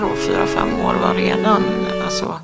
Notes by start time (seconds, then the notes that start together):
0.01 C#3 E4 G#4 C#5
0.74 F#3 F#4 A4
1.48 D5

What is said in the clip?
då fyra, fem år och var redan alltså,